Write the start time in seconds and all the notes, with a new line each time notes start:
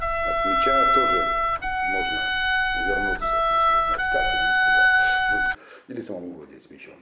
0.00 E5
1.61 F#5
3.20 E5
3.98 F#5